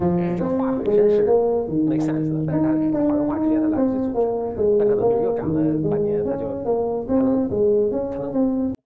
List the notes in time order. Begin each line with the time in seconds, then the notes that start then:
0.00 F3
0.39 C4
0.85 G#3
1.26 A#3
1.68 D#3
2.51 D#4
2.93 D4
3.32 D#4
3.76 C4
4.14 A#3
4.56 G#3
5.00 A#3
5.42 D#3
5.83 G#3
6.24 C#4
6.65 A#3
7.08 C4
7.50 G#3
7.91 C#4
8.32 C4